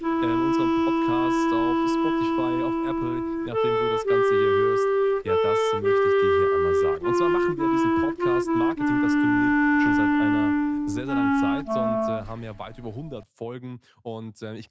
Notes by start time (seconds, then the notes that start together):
0.00 E4
3.50 A4
4.05 G4
5.24 A4
5.81 G4
7.00 F4
7.55 E4
8.17 F4
8.44 E4
8.76 D4
11.03 C#4
11.63 A3